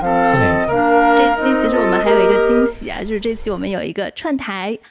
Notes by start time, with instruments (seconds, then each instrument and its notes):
0.00 bassoon F3, clarinet C4, oboe A4, flute F5
0.37 flute D#5
0.67 bassoon A#3, clarinet D4, oboe A#4, flute F5
1.35 bassoon C4, clarinet D#4, flute D#5
1.71 clarinet F4, oboe A4
2.03 bassoon A#3, clarinet G4, oboe A#4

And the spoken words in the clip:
四年以前，这期其实我们还有一个惊喜啊，就是这期我们有一个串台，